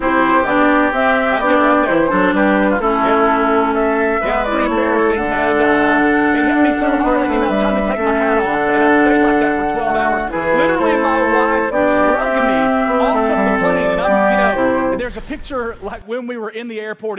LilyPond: <<
  \new Staff \with { instrumentName = "flute" } { \time 4/4 \tempo 4 = 128 c''4 d''4 e''4 d''4 | c''4 b'4 a'2 | e''4. d''8 cis''4 fis''4~ | fis''1 |
e''2 fis''2~ | fis''2 b'4 c''4~ | c''4 d''4 e''2~ | e''4 d''2 c''4 | }
  \new Staff \with { instrumentName = "oboe" } { \time 4/4 g'1~ | g'8 a'8 g'8. f'16 e'2 | a'4 b'4 a'2~ | a'2. b'4~ |
b'4 a'2.~ | a'4 fis'4 gis'4 a'4~ | a'4 g'2. | a'2 g'2 | }
  \new Staff \with { instrumentName = "clarinet" } { \time 4/4 e'4 d'4 c'4 d'4 | e'8 d'4. cis'2~ | cis'4 b8 e'4. d'4~ | d'1~ |
d'4 cis'4 d'2~ | d'4 a4 e'2~ | e'4 d'4 c'2~ | c'2 b4 e'4 | }
  \new Staff \with { instrumentName = "bassoon" } { \time 4/4 c'4 b4 c'4 b4 | e8 fis8 g4 a2~ | a4 gis4 a4 d4~ | d2 d'8 cis'8 b8 a8 |
g4 a4 d2~ | d2 e4 a4~ | a4 b4 c'4. b8 | a8 g8 f4 g4 c4 | }
>>